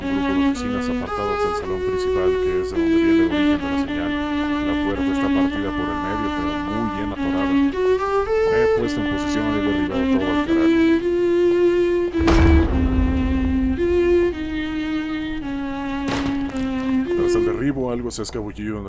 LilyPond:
\new Staff \with { instrumentName = "viola" } { \time 4/4 \tempo 4 = 109 cis'4 b4 gis'4 fis'4~ | fis'4 e'4 d'8 cis'8 d'4~ | d'4 cis'4 d'2~ | d'4 cis'4 fis'8 g'8 a'4 |
d'2 c'8 d'8 e'4 | f'2 e'4 c'4~ | c'4 f'4 dis'2 | cis'2 c'4 f'4 | }